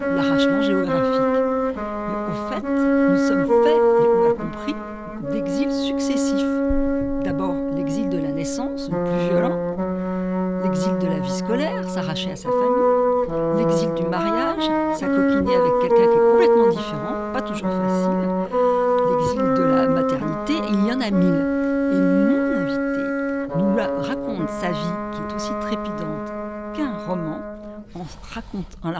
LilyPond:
\new Staff \with { instrumentName = "bassoon" } { \time 4/4 \tempo 4 = 69 cis'4 c'4 gis4 cis'4 | ais4 gis4 cis'2~ | cis'2~ cis'16 f4 fis8.~ | fis2~ fis16 b4 e8.~ |
e16 e'8 dis'8 cis'8 b8 ais4 gis8.~ | gis16 fis4 b4 c'4 gis8.~ | gis16 cis'2~ cis'8. cis4 | gis1 | }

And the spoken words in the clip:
l'arrachement géographique. Mais au fait, nous sommes faits, et on l'a compris, d'exils successifs. D'abord l'exil de la naissance, le plus violent, l'exil de la vie scolaire, s'arracher à sa famille, l'exil du mariage, s'acoquiner avec quelqu'un qui est complètement différent, pas toujours facile, l'exil de la maternité, il y en a mille. Et mon invité nous raconte sa vie, qui est aussi trépidante qu'un roman en la